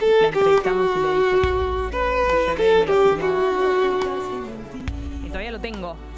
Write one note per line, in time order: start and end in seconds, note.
0.00 0.32 A4
0.34 0.64 G4
0.64 1.91 F#4
1.91 2.55 B4
2.57 2.87 A4
2.87 3.19 G4
3.21 4.48 F#4